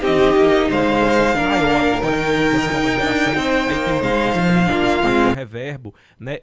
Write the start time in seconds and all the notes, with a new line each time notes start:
0.00 C4 D#4 G4 D#5
0.36 A#3
0.70 G#3 C5 F5
1.34 A#3 D4 A#4
2.01 D#3 D#4 G5
2.71 D#4
2.99 D4
3.34 C4 C5
3.71 A#3
4.01 G#3 F5
4.34 F3
4.66 A#3 D4 F4
5.03 G#3 C4